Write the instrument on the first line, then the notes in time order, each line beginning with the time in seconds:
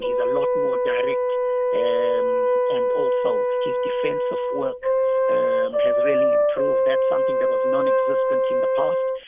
horn
0.00 B4
4.82 C5
5.72 D5
6.56 C5